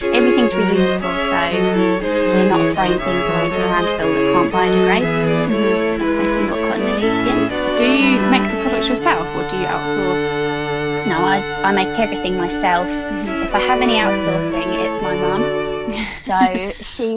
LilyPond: <<
  \new Staff \with { instrumentName = "violin" } { \time 4/4 \tempo 4 = 120 cis''4. dis''8 e''4 dis''8 cis''8 | c''4 cis''8 dis''8 e''4 dis''4 | cis''4 dis''4 e''8 d''8 cis''4 | b'4 cis''8 d''8 e''4 d''4 |
e''2 fis''2~ | fis''1~ | fis''2~ fis''8 e''8 d''4~ | d''4 cis''4 d''2 | }
  \new Staff \with { instrumentName = "violin" } { \time 4/4 gis'4 ais'8 c''8 cis''4 a'4 | gis'4. c''8 cis''4. c''8 | gis'4 a'4 gis'4 e'4~ | e'2 a'8 gis'8 fis'4 |
b'4 a'2.~ | a'1~ | a'2. b'4~ | b'4 a'2. | }
  \new Staff \with { instrumentName = "viola" } { \time 4/4 f'4 fis'4 gis'4 fis'8 e'8 | dis'4 e'8 fis'8 gis'4 a'8 gis'8 | e'4 fis'4 b4 a4 | e4 a8 b8 cis'4 d'4~ |
d'4 cis'4 d'2~ | d'1~ | d'2~ d'8 e'8 fis'4 | e'2 fis'2 | }
  \new Staff \with { instrumentName = "cello" } { \time 4/4 cis'4 fis4 cis'4 fis4 | gis8 fis8 e8 dis8 cis8 e8 fis8 gis8 | cis4 fis4 e4 a4 | gis4 a4 a,4 b8 a8 |
g4 a4 d2~ | d1~ | d4 d'4. cis'8 b8 a8 | g8 e8 a4 d2 | }
>>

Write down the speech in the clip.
Everything's reusable, so we're not throwing things away into the landfill that can't biodegrade. Mm-hmm. So that's basically what Cotton Lily is. Do you make the products yourself, or do you outsource? No, I I make everything myself. Mm-hmm. If I have any outsourcing, it's my mum. so she